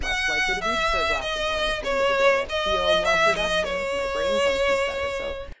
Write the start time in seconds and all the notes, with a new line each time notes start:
0.02 F#5
0.61 E5
1.21 D#5
1.84 C#5
2.49 D#5
3.04 E5
3.35 D#5
3.64 C#5